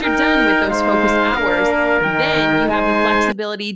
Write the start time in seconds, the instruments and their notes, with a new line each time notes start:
0.00 cello D#4, horn D#4, trumpet A#4, oboe G5
0.67 cello G#3, trumpet C5, oboe F5
1.34 cello A#3, horn D4, trumpet A#4
2.01 cello D#3, horn D#4, oboe G5
2.69 cello G#3, trumpet C5, oboe G#5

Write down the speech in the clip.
you're done with those focused hours, then you have the flexibility